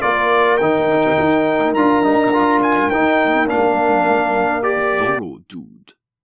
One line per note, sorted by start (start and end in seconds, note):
0.00 0.60 A#3
0.00 0.59 F4
0.00 5.19 A#4
0.00 0.57 D5
0.57 1.18 D#3
0.57 1.75 D#4
0.57 1.72 G5
1.19 1.75 D#4
1.74 2.90 D4
1.74 2.03 F4
1.74 2.60 A#5
2.03 2.32 D#4
2.33 2.91 F4
2.62 2.90 G#5
2.90 3.46 D#4
2.90 3.47 D#4
2.90 3.47 G5
3.46 5.19 A#3
3.46 4.62 D4
3.46 4.62 F5
4.62 5.19 G4
4.62 5.19 D5